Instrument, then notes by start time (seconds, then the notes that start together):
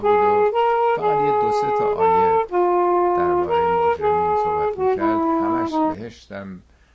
saxophone
0.02 G#4
0.51 A#4
0.98 G#4
1.95 A4
2.48 F4
3.47 A#4
3.98 G#4
4.74 F#4
4.97 E4
5.69 D#4